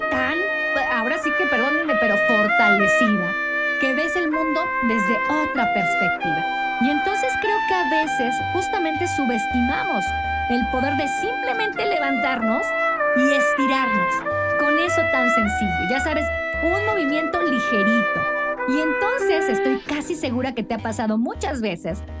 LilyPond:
\new Staff \with { instrumentName = "trumpet" } { \time 4/4 \tempo 4 = 97 dis''2 d''4 dis''4 | f''8 dis''8 d''2 c''4~ | c''4 f''4 g''2 | a''4 g''2.~ |
g''2. f''4 | e''4 d''4 c''4 d''4 | e''4 fis''4 e''2 | d''2 b'4 g'4 | }